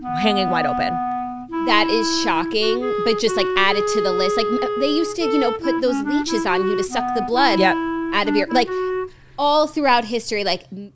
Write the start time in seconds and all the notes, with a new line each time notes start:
0.00 B3
1.48 E4
2.58 F#4
2.79 G#4
3.24 F#4
3.65 G#4
5.18 A4
5.60 E4
5.83 C#4
6.03 D4
6.26 E4
6.45 F#4
6.87 B3
7.32 E4
8.22 D4
8.46 E4
8.63 F#4